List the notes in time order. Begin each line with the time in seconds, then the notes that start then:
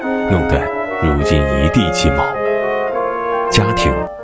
0.00 C4 D#4 G#4 F#5
0.57 C#4 E4 E5
0.87 F#4 A#4
1.17 G#3 G#4 C5 D#5
1.49 F#3
1.75 F3 C#5 F5
2.04 C#3
2.30 G#3 C5 D#5
2.61 F#4
2.92 A#3 F4 C#5
3.20 A#4
3.46 F3 C5
3.78 A4
3.95 D#4